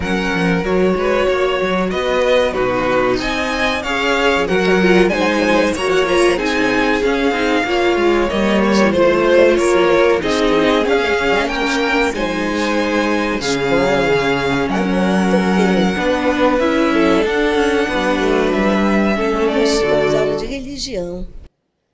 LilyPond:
<<
  \new Staff \with { instrumentName = "violin" } { \time 4/4 \tempo 4 = 94 fis''4 cis''2 dis''4 | b'4 gis''4 f''4 fis''4 | gis''4 ais''16 fis''16 ais''8 gis''4 f''4~ | f''4 dis''8 cis''8 c''4 cis''4 |
dis''4 f''4 g''4 gis''4~ | gis''4 f''2 fis''4~ | fis''2 e''4 fis''4~ | fis''4 e''4. d''4. | }
  \new Staff \with { instrumentName = "violin" } { \time 4/4 ais'4. b'8 cis''4 b'4 | fis'4 dis''4 cis''4 ais'4 | c''4 cis''4 gis'2 | cis''2 c''4 ais'4 |
gis'2 ais'4 c''4~ | c''4 gis'2 ais'4~ | ais'4 b'4. a'4. | b'2 a'2 | }
  \new Staff \with { instrumentName = "viola" } { \time 4/4 cis'4 fis'2. | dis'2 gis'4 fis'8 f'8 | dis'4 fis'8 f'8 dis'4 cis'8 dis'8 | f'4 ais4 f'2 |
dis'4 cis'2 dis'4~ | dis'4 cis'2.~ | cis'4 d'4 e'4 d'4~ | d'2 cis'4 fis'4 | }
  \new Staff \with { instrumentName = "cello" } { \time 4/4 fis8 f8 fis8 gis8 ais8 fis8 b4 | b,4 c'4 cis'4 fis4 | gis4 ais4 c'4 cis'8 c'8 | ais8 gis8 g4 a4 ais4 |
c'4 cis'4 ais4 gis4~ | gis4 cis2 fis4~ | fis4 b4 cis'4 d'8 cis'8 | b8 a8 g4 a4 d4 | }
>>